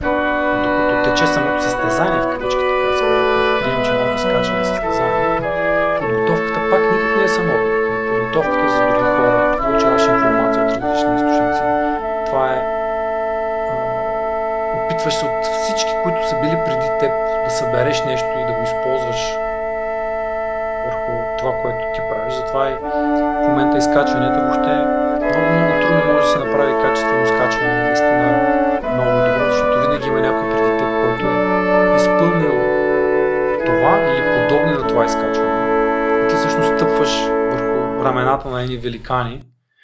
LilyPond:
<<
  \new Staff \with { instrumentName = "flute" } { \time 4/4 \tempo 4 = 50 b'4. cis''8 d''4 e''4~ | e''8 d''8 cis''2 d''4 | e''4 fis''4 e''2~ | e''1~ |
e''2. fis''4~ | fis''4 e''8 d''8 cis''4 fis''4 | e''8 d''8 cis''4 d''4 b'4~ | b'4 a'2. | }
  \new Staff \with { instrumentName = "oboe" } { \time 4/4 fis'2 b'2 | a'8 gis'8 a'2 g'8 fis'8 | e'4 a'2.~ | a'1~ |
a'1~ | a'4 gis'4 a'2 | b'4 a'2. | gis'4 e'2. | }
  \new Staff \with { instrumentName = "horn" } { \time 4/4 d'4. e'8 fis'4 b4 | e'2. d'4 | a'8 a8 d'4 cis'2~ | cis'1~ |
cis'2. d'4~ | d'2 e'4 d'8 cis'8 | b4 e'4 d'4 fis'4 | e'8 d'8 cis'2. | }
  \new Staff \with { instrumentName = "bassoon" } { \time 4/4 b2~ b8 a8 gis8 fis8 | e4 a2 b4 | cis'4 d'4 a2~ | a1~ |
a2. d'4 | c'4 b4 a4 d'4 | gis4 a4 fis4 d4 | e4 a2. | }
>>